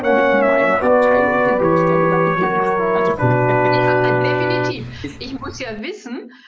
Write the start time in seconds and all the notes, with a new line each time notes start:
0.00 A#3 C#4 C#5 F#5
0.41 E5
0.79 B3 F#4 B4 D5
1.58 E3 G4 C#5
2.35 F#3 F#4 A#4
2.78 E4
3.17 B2 D4 F#4 B4